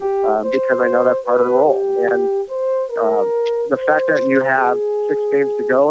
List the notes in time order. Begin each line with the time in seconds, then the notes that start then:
0.00 G4
0.42 C5
1.24 B4
1.65 G4
2.48 C5
2.89 A#4
3.73 C5
4.55 G#4